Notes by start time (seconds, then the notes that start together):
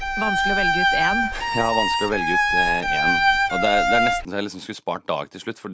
0.00 G5
1.39 A#5
2.11 G#5
2.82 G5
3.49 F5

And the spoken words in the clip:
Vanskelig å velge ut én. Ja, vanskelig å velge ut én. Og det er, det er nesten så jeg liksom skulle spart Dag til slutt, for